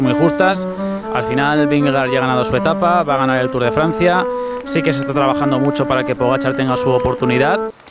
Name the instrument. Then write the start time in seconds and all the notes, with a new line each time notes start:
bassoon
0.02 D4
0.52 F#3
0.76 G3
1.01 A3
1.53 D4
1.78 C4
2.04 B3
2.27 A3
2.54 G3
3.05 C4
3.61 A3
4.10 B3
4.62 C#4
5.12 D4
6.16 C#4
6.66 B3
7.19 A3